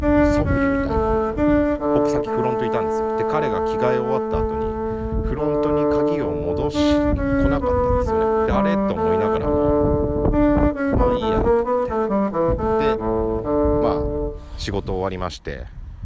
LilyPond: \new Staff \with { instrumentName = "bassoon" } { \time 4/4 \tempo 4 = 134 d'4 cis'4 a4 d'4 | d4 a2.~ | a1 | d2. d'4 |
cis'4 b4 a4 g4 | a4 d2 d'4 | cis'8 b8 a8 ais8 b8 a8 g8 e8 | a4 a,4 d2 | }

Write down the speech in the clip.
素振りみたいの僕先フロントいたんですよ。で彼が着替え終わった後にフロントに鍵を戻しに来なかったんですよね。であれと思いながらもまあいいやと思って。でまあ仕事終わりまして